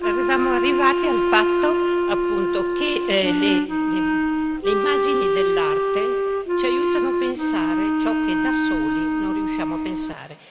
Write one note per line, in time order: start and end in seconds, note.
0.00 3.21 F4
3.21 3.66 D4
3.66 4.59 D#4
4.62 6.45 G4
6.45 7.35 F4
7.35 10.12 D#4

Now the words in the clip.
Eravamo arrivati al fatto appunto che eh, le, le, le immagini dell'arte ci aiutano a pensare ciò che da soli non riusciamo a pensare